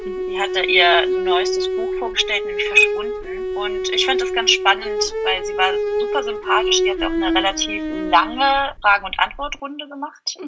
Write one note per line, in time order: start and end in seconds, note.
0.00 2.14 F#4
2.14 3.21 G#4
3.24 4.81 F#4
4.81 5.07 G#4
5.10 5.35 A4
5.35 6.42 G#4
6.43 6.97 F#4
6.97 7.49 E4
7.49 8.56 D#4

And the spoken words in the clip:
Mhm. Die hat da ihr neuestes Buch vorgestellt, nämlich Verschwunden. Und ich fand das ganz spannend, weil sie war super sympathisch. Die Sie hat auch eine relativ lange Fragen- und Antwortrunde gemacht, mhm.